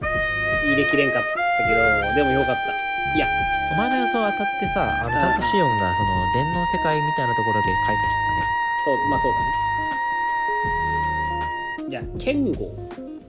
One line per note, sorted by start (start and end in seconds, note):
0.02 1.35 D#5
1.35 2.02 F5
2.02 5.05 G5
5.06 5.40 A5
5.41 11.80 A#5